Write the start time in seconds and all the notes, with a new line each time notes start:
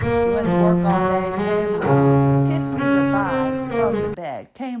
0.01 A#3
0.45 F3
0.91 F#3
1.37 G#3
1.85 C#3
2.78 C#4
3.24 C4
3.69 A#3
3.92 G#3